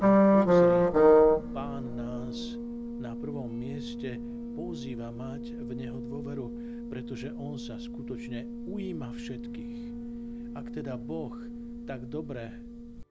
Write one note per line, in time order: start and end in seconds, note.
0.00 0.45 G3
0.45 0.90 F3
0.93 1.36 D#3
1.36 13.01 A#3